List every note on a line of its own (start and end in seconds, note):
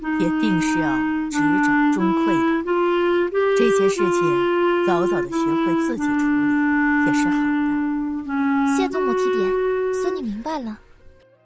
0.00 1.31 D#4
1.31 1.97 D4
1.97 2.63 E4
2.64 3.30 F4
3.31 3.95 G4
3.95 5.27 F4
5.28 5.94 E4
5.96 8.24 D4
8.24 8.90 C#4
8.90 10.22 F#4